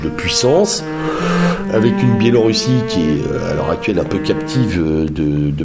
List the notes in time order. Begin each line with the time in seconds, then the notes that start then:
0.00 A#3
0.78 D#3
1.18 F3
1.55 G3
2.37 A3
3.16 A#3
3.93 D#3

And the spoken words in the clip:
de puissance avec une Biélorussie qui est euh, à l'heure actuelle un peu captive euh, de, de